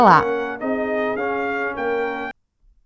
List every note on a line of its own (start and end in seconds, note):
0.00 0.61 A#3
0.00 0.59 C#4
0.00 0.60 A#4
0.00 0.58 F#5
0.59 1.15 C4
0.59 1.17 D#4
0.59 1.74 G#4
0.59 1.16 D#5
1.15 1.73 C#4
1.15 2.31 C#4
1.15 1.74 F5
1.74 2.31 A#3
1.74 2.31 A#4
1.74 2.31 G5